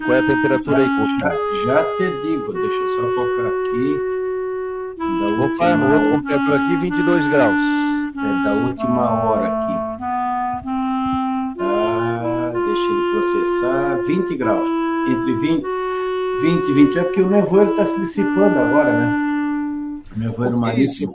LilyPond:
\new Staff \with { instrumentName = "clarinet" } { \time 4/4 \tempo 4 = 96 dis'4 cis'4 gis'2 | fis'1 | e'4 d'4 cis'4 d'4~ | d'4 cis'4 a2 |
b4 c'4. f'4 e'8 | f'2. e'4~ | e'4 fis'2. | e'4 d'2. | }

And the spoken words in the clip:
Qual é a temperatura já, aí, já, já, te digo, deixa eu só colocar aqui. Da Opa, no outro computador aqui, 22 graus é, da última hora aqui. Tá, deixa ele processar. 20 graus. Entre 20, 20 e 21 é porque o nevoeiro está se dissipando agora, né? O nevoeiro por marítimo.